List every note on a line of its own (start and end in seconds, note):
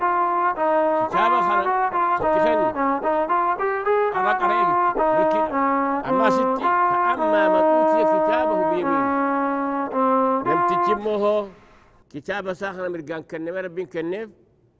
0.00 0.55 F4
0.55 1.10 D#4
1.12 1.64 F4
1.64 1.92 F#4
1.92 2.19 F4
2.22 2.74 D#4
2.74 3.02 C#4
3.03 3.29 D#4
3.29 3.56 F4
3.59 3.84 G4
3.84 4.12 G#4
4.13 4.40 F#4
4.40 4.95 F4
4.97 5.50 D#4
5.50 6.05 C#4
6.05 6.60 C4
6.62 7.17 F4
7.17 8.80 D#4
8.80 9.91 C#4
9.92 10.45 C4
10.45 10.99 F4